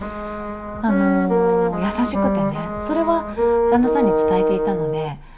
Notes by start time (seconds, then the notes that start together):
0.00 G#3
0.87 C#4
1.28 A#3
1.71 G#3
2.13 G3
2.52 G#3
3.36 A#3
3.81 D#3